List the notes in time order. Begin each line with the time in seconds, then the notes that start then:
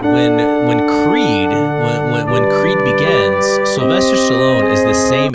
0.00 D4 A4 F#5
1.51 D3
2.26 G3 B4 D5
3.03 G4
3.79 C4 C5 D#5
4.59 G#4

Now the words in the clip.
when when Creed when, when, when Creed begins, Sylvester Stallone is the same